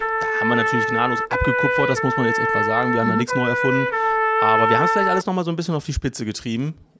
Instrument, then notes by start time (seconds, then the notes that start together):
trumpet
0.00 A4
1.30 B4
1.95 A4
3.28 B4
3.91 A4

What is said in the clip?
Da haben wir natürlich gnadenlos abgekupfert, das muss man jetzt echt mal sagen. Wir haben da nichts neu erfunden. Aber wir haben es vielleicht alles nochmal so ein bisschen auf die Spitze getrieben.